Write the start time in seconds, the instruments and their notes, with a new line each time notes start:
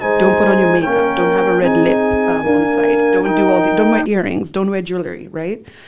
0.00 tuba G#3, trombone D#4, horn C5, trumpet G#5
0.80 tuba A#3, trombone C#4, horn A#4, trumpet G5
1.60 tuba C4, trombone D#4, horn G#4, trumpet G#5
2.42 trombone A#3, tuba D4, horn A#4
3.23 tuba D#4, trombone D#4, trumpet G5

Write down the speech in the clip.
don't put on your makeup, don't have a red lip um, on site, don't do all the, don't wear earrings, don't wear jewelry, right?